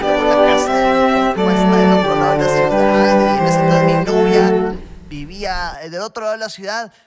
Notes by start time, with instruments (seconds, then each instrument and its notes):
0.00 cello B3, horn D4, flute G4, violin D5
0.17 flute A4
0.35 flute G4
0.65 horn C4, cello C4, violin E5
1.35 cello F#3, horn A3, flute A4, violin D5
2.00 cello D3, horn D4, flute G4
2.36 flute F#4, violin C5
2.69 cello G3, flute G4, violin B4
3.37 cello E3, horn G3, violin C5
4.04 cello F#3, horn A3, flute F#4, violin A4